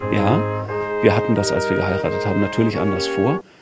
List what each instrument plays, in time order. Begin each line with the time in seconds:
0.00 tuba G#2, trombone C4, horn D#4, trumpet G#4
0.67 tuba G#3, trombone D#4, horn G#4, trumpet C5
1.35 tuba G3, trumpet A#4, horn A#4
2.03 tuba G#3, trumpet C5
2.39 horn G#4
2.72 tuba A#3, trombone C#4, horn G4, trumpet C#5